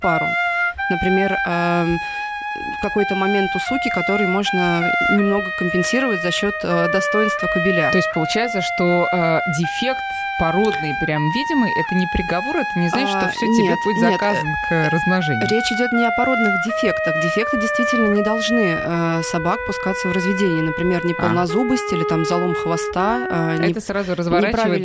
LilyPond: \new Staff \with { instrumentName = "trumpet" } { \time 4/4 \tempo 4 = 81 f''4 g''4 gis''2 | g''4 f''4 g''8 f''8 dis''4~ | dis''4 d''4 dis''4 f''4~ | f''4 g''2 ais''4 |
gis''2 ais''4. gis''8~ | gis''8 fis''4 f''4 dis''4 d''8~ | d''8 dis''4 b'2~ b'8~ | b'4 gis'2 fis'4 | }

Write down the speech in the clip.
пару. Например, какой-то момент у суки, который можно немного компенсировать за счет э, достоинства кобеля. То есть получается, что э, дефект породный, прям видимый, это не приговор, это не значит, а, что все тебе будет заказан нет. к размножению. Речь идет не о породных дефектах. Дефекты действительно не должны э, собак пускаться в разведение. Например, неполнозубость а. или там залом хвоста. Э, это не, сразу разворачивает